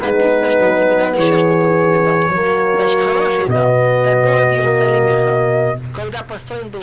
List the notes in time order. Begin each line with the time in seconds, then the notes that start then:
0.00 G#3 B3 D#4 B4
0.58 F#3
1.15 E3 G#4 C#5
2.29 F#3 A#3 F#4
3.47 B2 B3 D#5
4.61 A#3